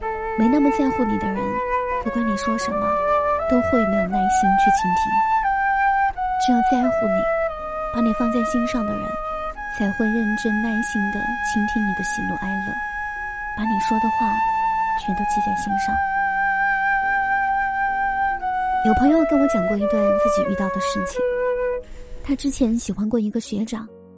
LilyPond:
\new Staff \with { instrumentName = "flute" } { \time 4/4 \tempo 4 = 88 a'2 b'4 cis''4 | d''4 e''4 fis''8 g''8 a''4 | g''4 fis''4 e''4 dis''4~ | dis''2 gis''2~ |
gis''1 | a''2 gis''4 g''4~ | g''2. fis''4 | e''4 d''4 cis''4 b'4 | }